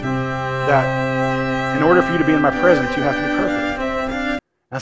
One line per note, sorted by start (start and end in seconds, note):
0.00 1.89 C3
0.00 2.52 C4
0.00 4.38 G4
0.00 2.52 E5
1.91 2.53 C4
2.52 3.77 B3
2.52 2.83 D4
2.52 3.46 G5
2.85 2.98 C4
2.98 3.76 D4
3.47 3.78 F5
3.76 4.07 C4
3.76 4.39 C4
3.76 4.09 E5
4.09 4.39 D4
4.09 4.39 F5